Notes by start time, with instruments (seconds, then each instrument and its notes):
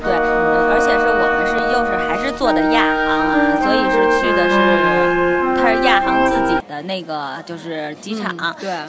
0.00 bassoon D#3, clarinet A#3, oboe F#4, flute D#5
2.39 bassoon D#4, clarinet D#4, flute G5
2.46 oboe A#4
3.31 bassoon D4
3.60 bassoon C4, oboe C5
3.91 bassoon A#3
4.20 bassoon G#3, clarinet F4, flute G#5
4.49 bassoon G3
4.82 bassoon F3
5.39 bassoon C4, flute G5
5.69 oboe G4
6.00 bassoon C3, clarinet E4, oboe C5
6.31 oboe A#4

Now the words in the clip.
对，而且是我们是又是还是坐的亚航啊，所以是去的是。它是亚航自己的那个就是机场，嗯对。